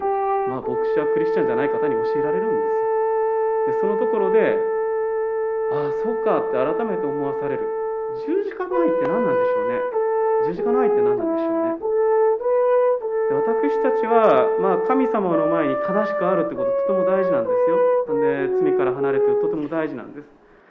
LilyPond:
\new Staff \with { instrumentName = "horn" } { \time 4/4 \tempo 4 = 98 g'4 a'2.~ | a'1~ | a'1~ | a'2~ a'16 b'4.~ b'16~ |
b'16 a'4 gis'4 e'4 a'8.~ | a'16 b'4 a'2~ a'8.~ | a'4 d''2 cis''4~ | cis''8 b'4 ais'8 fis'4 gis'4 | }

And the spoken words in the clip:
まあ、牧師はクリスチャンじゃない方に教えられるんですよ。で、そのところで、ああ、そうかって改めて思わされる。十字架の愛って何なんでしょうね。十字架の愛って何なんでしょうね。で私たちは、まあ、神様の前に正しくあるってこととても大事なんですよ。なんで罪から離れてるとても大事なんです。